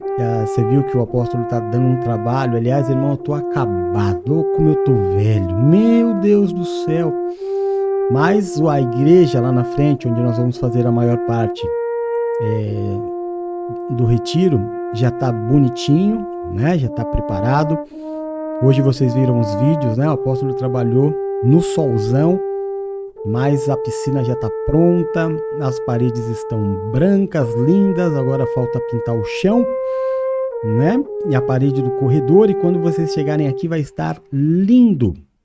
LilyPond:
\new Staff \with { instrumentName = "horn" } { \time 4/4 \tempo 4 = 57 g'4 f'4. e'8 f'4 | g'4 e'4 f'4 g'4 | f'4. e'8 f'4 ais'4 | f'1 |
d'4 dis'4 d'4 g'4~ | g'2 a'2~ | a'2 ais'2 | c''4 ais'8 gis'8 g'2 | }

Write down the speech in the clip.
Você viu que o apóstolo está dando um trabalho. Aliás, irmão, eu tô acabado. Como eu tô velho. Meu Deus do céu. Mas a igreja lá na frente, onde nós vamos fazer a maior parte é, do retiro já está bonitinho, né? Já está preparado. Hoje vocês viram os vídeos, né? O apóstolo trabalhou no solzão, mas a piscina já está pronta, as paredes estão brancas, lindas. Agora falta pintar o chão, né? E a parede do corredor. E quando vocês chegarem aqui, vai estar lindo,